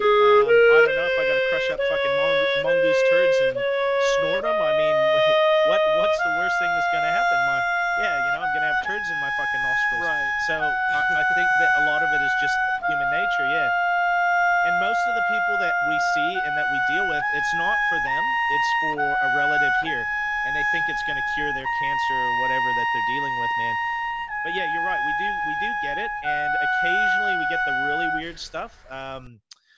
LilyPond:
\new Staff \with { instrumentName = "clarinet" } { \time 4/4 \tempo 4 = 68 gis'8 ais'8 c''4 cis''4 c''4 | cis''4 dis''2 f''4~ | f''4. fis''8 gis''2 | fis''2~ fis''8 f''4.~ |
f''2~ f''8 fis''4 gis''8~ | gis''8 ais''4 fis''4 gis''4.~ | gis''8 ais''2. gis''8~ | gis''4.~ gis''16 fis''2~ fis''16 | }